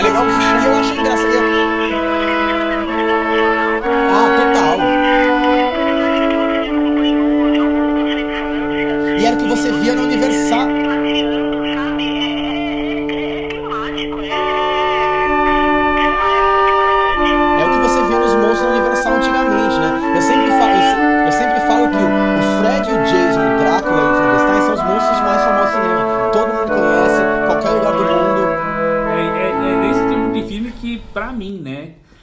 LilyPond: <<
  \new Staff \with { instrumentName = "flute" } { \time 4/4 \tempo 4 = 63 a'4 cis''4 e''4 cis''4 | fis''4 g''8 fis''8 e''4 fis''4~ | fis''1~ | fis''2. a''4~ |
a''4 ais''4 a''4 g''4~ | g''4 a''8 g''8 fis''4 e''4~ | e''4 d''4 e''8 d''8 cis''4 | b'8 cis''16 d''16 cis''4 b'8 a'4. | }
  \new Staff \with { instrumentName = "oboe" } { \time 4/4 e'4 a'4 b'4 a'4 | cis''4 b'4. a'4.~ | a'1~ | a'2. d''4~ |
d''1 | c''8 ais'8 a'2 b'4 | a'8 g'8 fis'4 e'2 | fis'4 e'2. | }
  \new Staff \with { instrumentName = "clarinet" } { \time 4/4 cis'4 e'2. | cis'4 d'4 e'4 d'4~ | d'1~ | d'2. fis'4~ |
fis'4 g'4 f'2 | e'2 d'2 | cis'4 d'4 b4 a4~ | a2 gis4 cis'4 | }
  \new Staff \with { instrumentName = "bassoon" } { \time 4/4 a,4 a4 gis4 a4 | ais4 b4 cis'4 d'4~ | d'4 d2.~ | d1 |
d'4 g'4 d'8 c'8 ais8 b8 | c'4 cis'4 d'4 g4 | a4 b4 gis4 a4 | d4 e2 a,4 | }
>>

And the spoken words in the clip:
É legal puxar. E eu acho engraçado. eu- Assim, eu acho que esse filme pega muito no emocional, cara. Ah, total. vê Dois personagens que você acompanhou ao longo da sua infância. E era o que você via no Universal. Se gladiando, sabe? É, é, é- é climático, é, é- Sei lá, é muito importante. É o que você vê nos monstros da Universal antigamente, né? Eu sempre, fa eu, se- eu sempre falo que o, o Fred e o Jason, o Drácula e o Frankenstein são os monstros mais famosos do cinema. Todo mundo conhece, qualquer lugar do mundo. É, é, é nesse tipo de filme que, pra mim, né?